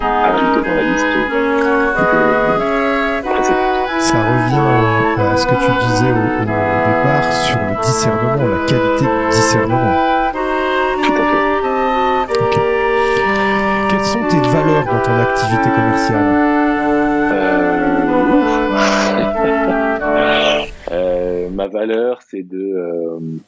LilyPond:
<<
  \new Staff \with { instrumentName = "flute" } { \time 4/4 \tempo 4 = 93 gis'8 ais'8 b'4 cis''4 dis''4 | e''4 fis''4 gis''4 fis''8 gis''16 a''16 | fis''2 e''2~ | e''4 b'4 c''4 g''4 |
ais''2 a''4 ais''4~ | ais''2 a''4 g''4~ | g''4 fis''2.~ | fis''4 e''2 d''4 | }
  \new Staff \with { instrumentName = "oboe" } { \time 4/4 dis'4 gis'4. fis'4. | cis''4 b'2 cis''4 | b'4. a'8 gis'2 | e'4 b'4 a'4 b'4 |
c''4 d''4 dis''4 d''4~ | d''2~ d''8 c''8 b'4 | a'1 | b'2 a'8 g'8 fis'4 | }
  \new Staff \with { instrumentName = "clarinet" } { \time 4/4 b8 cis'8 dis'4 cis'4 gis'4~ | gis'4 fis'4 e'8 dis'8 e'4~ | e'8 cis'8 dis'4 b2 | a4 e'2. |
fis'4. g'4 fis'8 g'4~ | g'2 fis'4 g'4 | e'4 d'2.~ | d'2 cis'4 a4 | }
  \new Staff \with { instrumentName = "bassoon" } { \time 4/4 gis2 ais4 b4 | cis'4 dis'4 e'4 a4 | b4 b,4 e2 | a4 gis4 a4 e'4 |
dis'4 d'4 c'4 ais4~ | ais8 g4. d'4 e'4 | cis'4 d'4 d4 d'8 cis'8 | b8 a8 g4 a4 d4 | }
>>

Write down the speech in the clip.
à ajouter dans la liste de. Ça revient euh, à ce que tu disais au, départ sur le discernement, la qualité du discernement. Tout à fait. Ok. Quelles sont tes valeurs dans ton activité commerciale? Euh, ouf. euh, ma valeur, c'est de euh,